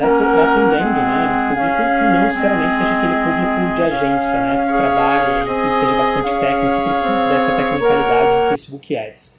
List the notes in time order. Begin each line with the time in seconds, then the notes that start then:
0.00 A#3 C#4 A#4 F#5
0.77 G#3 C4 G#4
1.54 C#4 F5
2.31 G#3 C4 D#5
3.88 C#4 F5
4.66 G#4 C#5
5.45 C4 D#5 G#5
6.22 C#4 C#5 F5
7.02 C4
7.79 A#3 A#4 F#5